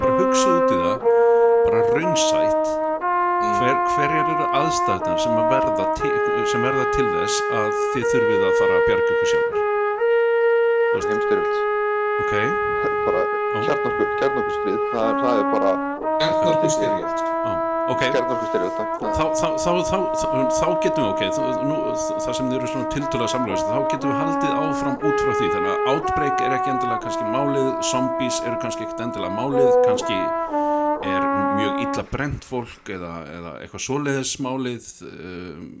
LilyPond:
\new Staff \with { instrumentName = "trombone" } { \time 4/4 \tempo 4 = 60 c'4 ais4 dis'4 f'4~ | f'4 dis'4 gis'2 | ais'4. gis'8 ais'4 gis'4~ | gis'2. cis'4 |
dis'4 e'2 dis'4~ | dis'2. e'8 dis'8 | cis'4 gis'4 fis'4 e'4~ | e'4. b8 e'8 d'8 cis'4 | }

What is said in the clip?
bara hugsið út í það bara raunsætt hver, hverjar eru aðstæðunar sem, að verða til, sem verða til þess að þið þurfið að fara að bjarga ykkur sjálfur heimstyrjöld ok, bara kjarnorku stríð það er, það er bara Gjarnorku styrjöld á, ok. Kjarnorku styrjöld takk. Þá, þá, þá, þá, þá, þá getum við ok nú, það sem þið eru svona tiltölulega samlega þá getum við haldið áfram út frá því. Þannig að outbreak er ekki endilega kannski málið zombies eru kannski ekkert endilega málið kannski er mjög illa brent fólk eða, eða eitthvað svoleiðis málið um,